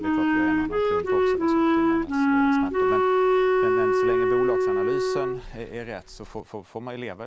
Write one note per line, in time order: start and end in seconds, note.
0.00 0.67 D#4
0.68 1.02 G#4
1.03 1.37 F#4
1.37 2.04 E4
2.06 2.70 C#4
2.70 5.40 F#4